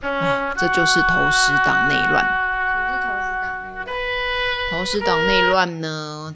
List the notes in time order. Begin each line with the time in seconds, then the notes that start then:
0.02 C#4
0.55 F#4
3.86 B4
5.00 A#4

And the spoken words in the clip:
啊，这就是投石党内乱。什么是投石党内乱？投石党内乱呢？